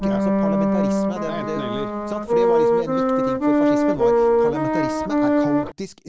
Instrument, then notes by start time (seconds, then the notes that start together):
bassoon
0.00 G3
1.13 G#3
2.27 A#3
2.85 C4
3.39 D4
3.98 A#3
4.52 D#4
5.08 D4